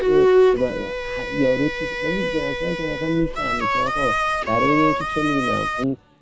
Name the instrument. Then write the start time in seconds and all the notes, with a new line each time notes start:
viola
0.00 F#4
0.56 B4
3.35 E5
3.60 C#5
3.87 D#5
4.46 C#5
5.00 D#5